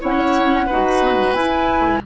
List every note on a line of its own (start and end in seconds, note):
0.00 0.69 C#4
0.00 0.67 E4
0.00 0.66 C#5
0.00 1.33 F#5
0.66 1.34 D#4
0.66 1.37 F#4
0.66 1.99 B4
1.33 2.00 E4
1.33 2.00 G#5